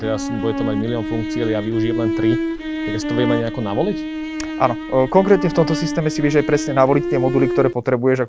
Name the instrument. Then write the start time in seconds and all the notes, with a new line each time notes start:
viola
0.00 C#4
0.84 D#4
1.72 E4
2.58 D#4
3.01 D4
3.42 D#4
5.15 D4
6.00 D#4
6.87 F4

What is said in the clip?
teraz bude to mať milión funkcií, ale ja využijem len tri. Tak ja si to viem aj nejako navoliť? Áno, konkrétne v tomto systéme si vieš aj presne navoliť tie moduly, ktoré potrebuješ.